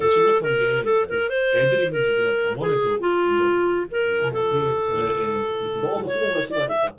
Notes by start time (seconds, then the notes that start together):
0.00 A4
0.42 A#4
0.84 A4
1.09 A#4
1.29 C5
1.92 A#4
2.60 G#4
3.00 F4
3.91 A#4
4.32 A4
6.05 C#5
6.50 D5
6.68 E5